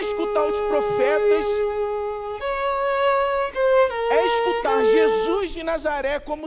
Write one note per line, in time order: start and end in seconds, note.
0.00 2.40 G#4
2.40 3.51 C#5
3.54 3.90 C5
3.90 4.64 A#4
4.66 5.40 A4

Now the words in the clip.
escutar os profetas, é escutar Jesus de Nazaré como